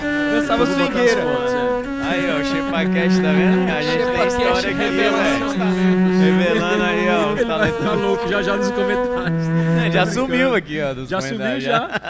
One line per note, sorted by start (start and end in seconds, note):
0.00 0.44 D4
0.44 0.91 C#4
0.92 1.84 B3
1.84 2.75 C#4
2.75 3.67 F#3
3.70 4.62 B3
4.64 5.55 C#4
5.55 6.44 F#3
6.44 7.36 G#3
7.40 8.32 A#3
8.32 9.23 B3
9.23 10.16 E3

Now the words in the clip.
Dançava botar as swingueira. fotos, é. Aí, ó, o Shepacast, tá vendo? A gente tem Shepacast história aqui, velho. Seus talentos. Revelando aí, ó, os Ele vai talentos. ficar louco já já nos comentários. É, já sumiu aqui, ó. dos Já sumiu já?